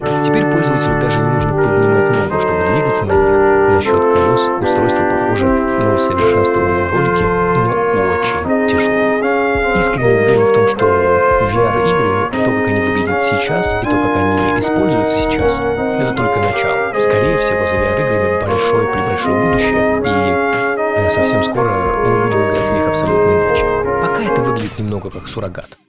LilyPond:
<<
  \new Staff \with { instrumentName = "trumpet" } { \time 4/4 \tempo 4 = 78 a'2 ais'4 c''4 | ais'4 a'4 g'2 | c''2 cis''4 dis''4 | f''4 dis''8 cis''8 c''4 cis''4 |
dis''4 f''8 fis''8 gis''4 fis''4~ | fis''4 f''4 dis''2 | cis''4 dis''4 f''4 dis''4 | cis''2 c''4 ais'8 c''16 cis''16 | }
  \new Staff \with { instrumentName = "horn" } { \time 4/4 fis'2 g'4 a'4 | g'4 f'2 e'4 | f'4 a'4 ais'4 gis'4~ | gis'4 ais'4 c''4 ais'4 |
gis'2 ais'2~ | ais'4 gis'8 ais'8 c''2 | ais'4 gis'2. | ais'2 gis'2 | }
  \new Staff \with { instrumentName = "trombone" } { \time 4/4 d'2. dis'4 | d'4 c'4 d'4 c'4~ | c'4 f'2 dis'4 | cis'8 c'8 ais4 f'2 |
dis'4 cis'8 dis'8 f'4 dis'4 | cis'8 dis'8 f'8 g'8 gis'2 | f'8 fis'8 f'8 dis'8 cis'4 dis'4 | f'4 dis'2 f'8 cis'8 | }
  \new Staff \with { instrumentName = "tuba" } { \time 4/4 d2 g4 fis4 | g4 a4 b4 c'4 | a4 f4 ais4 c'4 | cis'4 g4 a4 ais4 |
c'4 cis'4 d'4 dis'4 | ais8 c'8 cis'4 gis2 | ais4 c'4 cis'4. c'8 | ais8 gis8 g8 dis8 gis8 ais8 cis'8 ais8 | }
>>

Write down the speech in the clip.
Теперь пользователю даже не нужно поднимать ногу, чтобы двигаться на них. За счет колес устройство похоже на усовершенствованные ролики, но очень тяжелые. Искренне уверен в том, что VR-игры, то, как они выглядят сейчас и то, как они используются сейчас, это только начало. Скорее всего, за VR-играми большое при большое будущее, и э, совсем скоро мы будем играть в них абсолютно иначе. Пока это выглядит немного как суррогат.